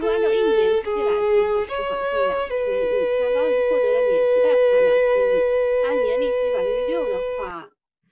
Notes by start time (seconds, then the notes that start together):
0.00 A4
0.84 G#4
1.68 C#5
2.50 B4